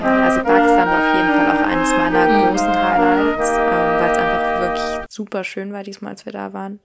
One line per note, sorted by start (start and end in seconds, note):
0.00 0.43 C4
0.00 0.44 C4
0.00 0.43 G4
0.00 0.42 D#5
0.43 0.85 A#3
0.43 0.86 D4
0.43 1.68 A#4
0.43 0.84 F5
0.84 1.26 D#4
0.84 2.93 D#4
0.84 1.68 G5
1.26 1.68 D4
1.68 2.10 C4
1.68 2.09 C5
1.68 2.11 G#5
2.09 2.52 A#3
2.09 2.51 G4
2.09 2.54 G5
2.53 2.95 G#3
2.53 2.95 C5
2.53 3.16 F5
2.93 3.35 A#3
2.93 3.35 D4
2.93 3.37 A#4
3.16 5.05 D#5
3.35 5.02 D#3
3.35 5.04 A#3
3.35 5.06 G4